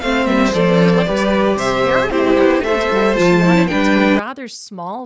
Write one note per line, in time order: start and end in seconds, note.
0.00 0.25 A3
0.00 0.52 C4
0.00 1.07 C5
0.00 0.26 F5
0.25 0.52 G3
0.25 0.52 E5
0.52 1.06 F3
0.52 1.05 A4
0.52 1.58 D5
1.05 1.56 G3
1.05 2.11 G4
1.05 1.57 B4
1.56 2.08 C3
1.56 2.09 C5
1.56 2.10 E5
2.10 2.37 C4
2.10 2.63 E4
2.10 2.64 G4
2.10 2.62 C5
2.38 2.60 B3
2.60 2.87 A3
2.60 3.15 A4
2.60 3.69 C5
2.60 3.15 E5
2.91 3.17 G3
3.15 3.71 F3
3.15 3.41 F4
3.15 3.67 A5
3.44 3.69 E4
3.67 4.19 G3
3.67 4.19 D4
3.67 4.19 B4
3.67 4.19 G5